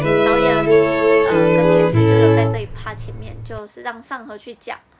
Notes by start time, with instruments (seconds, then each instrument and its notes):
0.00 tuba G#3, horn E4, violin B4 E5
0.65 tuba A3, violin A4 C#5
1.29 tuba E3, horn D4, violin B4
1.62 violin G#4
1.92 tuba A2, horn C#4, violin E4 A4